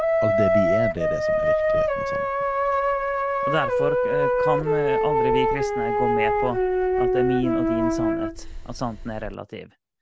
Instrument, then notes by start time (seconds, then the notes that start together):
flute
0.00 E5
0.96 D#5
1.87 C#5
3.68 B4
4.64 A4
5.56 G#4
6.50 F#4
7.42 E4